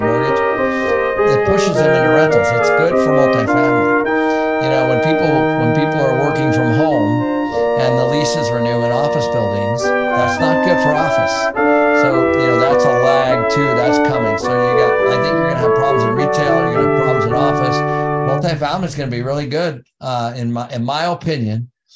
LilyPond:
<<
  \new Staff \with { instrumentName = "trumpet" } { \time 4/4 \tempo 4 = 104 dis''2. g''4 | f''4 dis''4 f''4 g''4~ | g''1 | ais''1~ |
ais''4 g''4 a''4 g''4 | f''4 e''4 d''4 e''4 | fis''8 e''8 d''2 cis''4 | d''4 e''4 d''2 | }
  \new Staff \with { instrumentName = "horn" } { \time 4/4 ais'4 c''4. d''8 dis''4 | d''4 c''4 ais'2~ | ais'1~ | ais'8 c''8 d''2.~ |
d''2 c''4 e''4 | d''4 b'2 a'4~ | a'4 b'2 a'4~ | a'1 | }
  \new Staff \with { instrumentName = "trombone" } { \time 4/4 g'2 gis'4 ais'4~ | ais'8 gis'8 g'4 f'4 dis'4~ | dis'1 | f'1~ |
f'4 g'8 f'8 dis'4 e'4 | a'4 g'4 fis'4 e'4 | d'8 e'8 fis'4 e'2 | fis'4 g'4 fis'2 | }
  \new Staff \with { instrumentName = "tuba" } { \time 4/4 dis'8 cis'8 c'8 ais8 gis8 g8 f8 dis8 | ais4 c'4 d'4 dis'4~ | dis'4 dis2 dis'4 | d'4 ais2.~ |
ais4 b4 c'4 cis'4 | d'4 e'4 b4 cis'4 | d'8 cis'8 b8 a8 g8 e8 a8 g8 | fis8 e8 d8 cis8 d2 | }
>>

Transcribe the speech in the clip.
mortgage, it pushes them into rentals. It's good for multifamily. You know, when people when people are working from home and the leases renew in office buildings, that's not good for office. So, you know, that's a lag too. That's coming. So you got, I think you're going to have problems in retail. You're going to have problems in office. Multifamily is going to be really good, uh, in my, in my opinion,